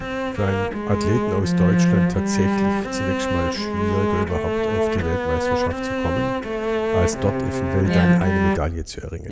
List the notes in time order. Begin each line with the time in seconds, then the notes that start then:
0.00 C4
0.35 A#3
0.73 G#3
1.43 F3
2.14 G3
2.84 C4
3.56 G#3
4.28 A3
5.01 B3
5.71 C4
6.43 A3
7.13 C3
7.86 F3
8.22 G3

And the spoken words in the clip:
für einen Athleten aus Deutschland tatsächlich zunächst mal schwieriger, überhaupt auf die Weltmeisterschaft zu kommen, als dort eventuell Ja. dann eine Medaille zu erringen.